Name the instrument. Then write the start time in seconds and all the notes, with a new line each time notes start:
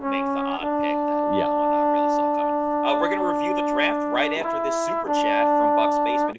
trombone
0.00 C#4
0.60 D4
4.43 E4
5.06 D4